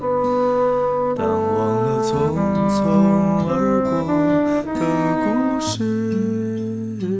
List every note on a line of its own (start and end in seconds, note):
0.00 1.15 B3
1.16 2.32 A3
2.34 3.46 G3
3.46 4.03 C4
4.06 4.64 D4
4.64 5.75 D#4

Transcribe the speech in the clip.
淡忘了匆匆而过的故事，